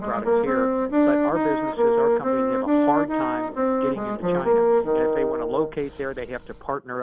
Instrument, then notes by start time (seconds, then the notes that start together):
bassoon
0.00 G#3
0.24 A#3
0.45 C4
0.90 D4
1.33 D#4
1.76 A#3
2.22 C4
2.65 D4
3.08 D#4
3.55 C4
3.95 G#3
4.21 F3
4.43 A#3
4.83 D#3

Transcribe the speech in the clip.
products here but our businesses, our companies have a hard time getting into China. And if they want to locate there, they have to partner